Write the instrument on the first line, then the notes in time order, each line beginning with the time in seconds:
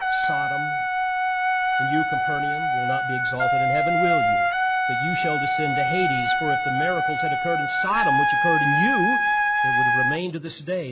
trumpet
0.00 F#5
3.39 F5
4.51 F#5
7.91 G#5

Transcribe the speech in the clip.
Sodom. And you, Capernaum, will not be exalted in heaven, will you? But you shall descend to Hades, for if the miracles had occurred in Sodom, which occurred in you, it would have remained to this day.